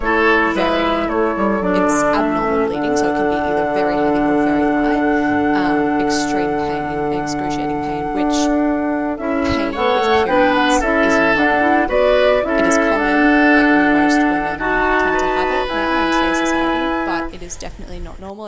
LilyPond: <<
  \new Staff \with { instrumentName = "flute" } { \time 4/4 \tempo 4 = 111 cis''4 e''4 cis''4 d''4 | e''4 fis''2.~ | fis''1~ | fis''1~ |
fis''4 e''4 fis''4 g''8 fis''8 | e''4 fis''4 d''4 e''4 | fis''2. a''4~ | a''4 gis''2. | }
  \new Staff \with { instrumentName = "oboe" } { \time 4/4 a'4 b'4 a'2~ | a'1~ | a'1~ | a'1~ |
a'2 cis''4 b'4 | a'2 b'4 a'4~ | a'2. fis'4 | b'1 | }
  \new Staff \with { instrumentName = "clarinet" } { \time 4/4 e'2. d'4~ | d'8 cis'8 d'2.~ | d'1~ | d'1~ |
d'4 e'4 a'4 d'4 | e'4 d'8 e'8 fis'4 e'4 | d'2. fis'4~ | fis'4 e'2. | }
  \new Staff \with { instrumentName = "bassoon" } { \time 4/4 a4 gis4 a8 g8 fis8 d8 | a4 d2.~ | d1~ | d2. d'4~ |
d'4 cis'4 b8 a8 b4 | cis'4 d'4 b4 cis'4 | d'2. dis'4~ | dis'4 e'2. | }
>>